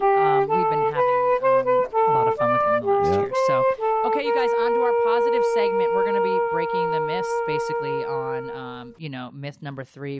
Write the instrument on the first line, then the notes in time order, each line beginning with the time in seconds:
saxophone
0.00 G4
0.46 A4
0.94 B4
1.40 C5
1.63 B4
1.92 A4
2.36 D5
2.81 G4
3.30 C5
3.77 A4
4.22 A#4